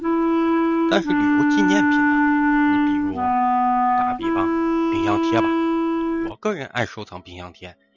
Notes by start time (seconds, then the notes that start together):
0.00 E4
1.03 D4
3.13 B3
4.19 E4